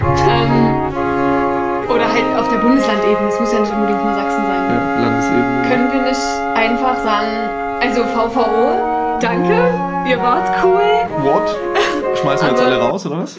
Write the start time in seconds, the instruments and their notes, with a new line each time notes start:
0.00 double bass C#3, saxophone C#4 F4, flute G#4
0.46 saxophone D#4 F#4
0.90 double bass C#4, saxophone F4 G#4, flute C#5
1.84 double bass C4, saxophone D#4, flute D#5
2.31 saxophone A#4
2.74 double bass G#3, saxophone G#4 C5
3.68 double bass C#4, saxophone C#5, flute F5
7.86 double bass C4
8.28 double bass A#3, saxophone C#4, flute F#5
8.76 saxophone D#4
9.20 double bass F3, saxophone F4, flute G#5
9.70 saxophone C#4
10.15 double bass F#3, saxophone A#4, flute F#5
10.61 flute F5
11.07 double bass G#3, saxophone D#4, flute D#5
11.54 saxophone F4, flute C#5
12.00 saxophone F#4 C5, flute D#5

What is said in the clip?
ähm, oder halt auf der Bundeslandebene, es muss ja nicht unbedingt nur Sachsen sein. Ja, Landesebene. ne? Können wir nicht einfach sagen, also VVO, danke, ihr wart cool. What? Schmeißen wir jetzt alle raus, oder was?